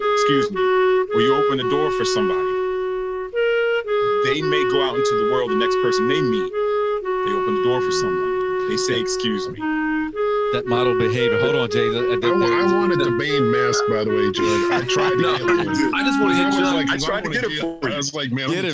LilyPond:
\new Staff \with { instrumentName = "clarinet" } { \time 4/4 \tempo 4 = 113 gis'4 fis'4 gis'4 fis'4~ | fis'2~ fis'16 ais'4 gis'8.~ | gis'16 fis'4 gis'4 fis'4.~ fis'16~ | fis'16 gis'4 fis'2~ fis'8.~ |
fis'2 dis'4 gis'4 | fis'4 ais'4 gis'8 fis'8 f'4~ | f'4 gis'4. fis'8 f'4 | fis'4 f'8 dis'8 cis'2 | }